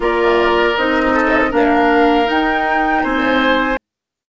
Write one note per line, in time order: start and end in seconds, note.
0.00 0.73 A#3
0.00 0.74 F4
0.00 1.13 A#4
0.00 0.77 D5
0.77 1.52 C4
0.77 1.49 D#4
0.77 1.53 D#5
1.13 1.50 A4
1.49 2.28 A#3
1.49 2.24 D4
1.49 3.02 A#4
1.49 2.29 F5
2.24 3.76 D#4
2.24 3.04 D#4
2.24 3.03 G5
3.03 3.77 C4
3.03 3.77 C5
3.03 3.77 G#5